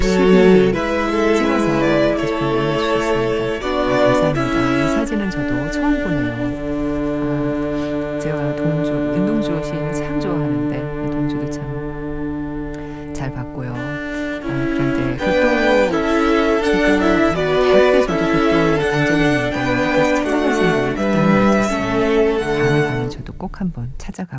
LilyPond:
<<
  \new Staff \with { instrumentName = "violin" } { \time 4/4 \tempo 4 = 83 cis''4 e''4. d''8 cis''4~ | cis''4 d''4 e''4 fis''4~ | fis''1~ | fis''1~ |
fis''1~ | fis''4 g''4 e''4 fis''8 e''8 | d''4 e''4 fis''4 g''4 | fis''4 e''2 fis''4 | }
  \new Staff \with { instrumentName = "violin" } { \time 4/4 a'4 b'8 a'8 b'4 a'4~ | a'4 fis'4 a'2~ | a'1~ | a'1~ |
a'1~ | a'4 b'4 a'2 | b'4 a'2 b'4 | fis'4 b'4 a'2 | }
  \new Staff \with { instrumentName = "viola" } { \time 4/4 fis'4 e'2.~ | e'4 d'4 e'4 d'4~ | d'1~ | d'1~ |
d'1 | e'4 d'4 e'4 d'8 e'8 | fis'4 e'4 d'2~ | d'2 cis'4 a4 | }
  \new Staff \with { instrumentName = "cello" } { \time 4/4 fis4 gis2 a4~ | a4 b4 cis'4 d'4~ | d'4 d2.~ | d1~ |
d2. d'4 | cis'4 b4 cis'4 d'4 | b4 cis'4 d'4 b4 | a4 g4 a4 d4 | }
>>